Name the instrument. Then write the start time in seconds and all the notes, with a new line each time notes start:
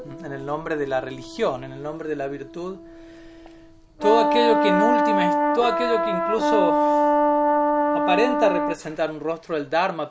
trombone
0.00 E4
4.00 D4
5.61 E4
6.38 D4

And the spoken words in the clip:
en el nombre de la religión, en el nombre de la virtud, todo aquello que en última, todo aquello que incluso aparenta representar un rostro del Dharma,